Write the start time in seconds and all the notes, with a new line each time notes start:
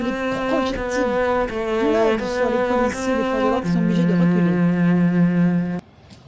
0.00 C4
0.76 B3
1.49 A3
2.19 B3
2.93 C4
3.62 F3